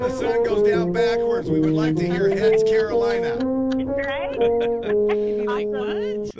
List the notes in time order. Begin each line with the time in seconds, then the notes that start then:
0.00 C4
0.23 A#3
0.49 G#3
0.73 F3
0.94 A#3
1.46 D#3
1.95 F3
2.18 G3
2.39 A3
2.91 A#3
3.37 C4
3.86 C#4
4.37 A#3
4.83 G#3